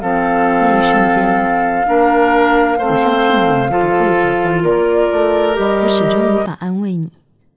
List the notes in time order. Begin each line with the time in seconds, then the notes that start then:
0.00 F3 C4 A4 F5
1.85 A#3 D4 A#4
2.78 A3 C4 C5
3.69 F3 F4 A4
4.62 A#3 A#4 D5
5.11 A3
5.52 G3 G4 D#5